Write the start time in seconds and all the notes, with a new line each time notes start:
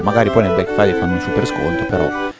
0.00 B3 G4 D5 G5
0.20 C4 C5 E5
0.42 A3 A4 B4
0.55 G4
0.65 D4 F#4 A4 F#5
0.87 C4 E4
1.07 B3 D4 B4
1.28 A3
1.48 B3 G5
1.69 C#4 E4
1.89 D4 F#4 A4 F#5
2.11 G4 B4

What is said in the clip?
magari poi nel Black Friday fanno un super sconto, però